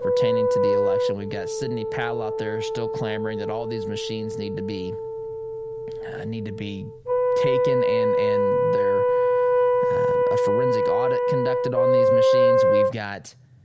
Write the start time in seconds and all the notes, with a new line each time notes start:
0.00 B4
1.18 A4
7.05 B4
11.73 C5